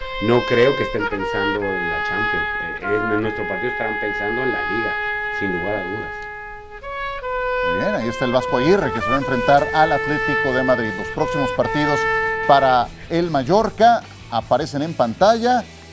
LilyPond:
\new Staff \with { instrumentName = "oboe" } { \time 4/4 \tempo 4 = 150 c''2~ c''8 ais'16 gis'16 ais'4 | gis'2. f'4 | gis'1~ | gis'1~ |
gis'4 cis''4 b'2 | c''4 b'4 a'8 d''8 b'4 | a'1 | b'4 a'2. | }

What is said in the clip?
no creo que estén pensando en la Champions. Eh, en nuestro partido estarán pensando en la Liga sin lugar a dudas. Muy bien, ahí está el Vasco Aguirre que se va a enfrentar al Atlético de Madrid. Los próximos partidos para el Mallorca aparecen en pantalla.